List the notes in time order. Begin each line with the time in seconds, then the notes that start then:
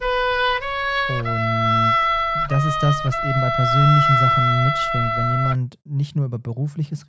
0.00 B4
0.60 C#5
1.24 E5
2.49 D#5
3.10 E5